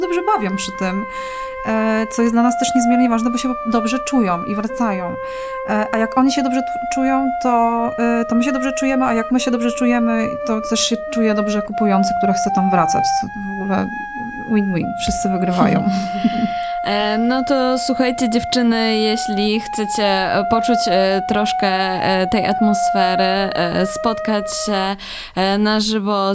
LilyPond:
\new Staff \with { instrumentName = "flute" } { \time 4/4 \tempo 4 = 77 c''2. f''4 | d''2 c''2 | f''2 dis''2 | d''2 dis''4 f''4 |
g''4 gis''2 f''4~ | f''1 | fis''4 gis''4 f''4 fis''4 | gis''8 fis''8 f''4 dis''2 | }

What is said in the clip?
dobrze bawią przy tym. E, co jest dla nas też niezmiernie ważne, bo się dobrze czują i wracają. E, a jak oni się dobrze czują, to, e, to my się dobrze czujemy, a jak my się dobrze czujemy, to też się czuje dobrze kupujący, który chce tam wracać. Co w ogóle win-win, wszyscy wygrywają. No to słuchajcie dziewczyny, jeśli chcecie poczuć troszkę tej atmosfery, spotkać się na żywo